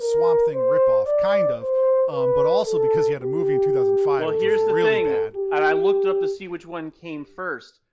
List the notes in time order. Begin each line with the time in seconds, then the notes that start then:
0.00 A#4
0.53 C5
1.05 D5
1.60 C5
2.11 B4
2.63 A4
3.20 G4
4.23 A4
5.33 G4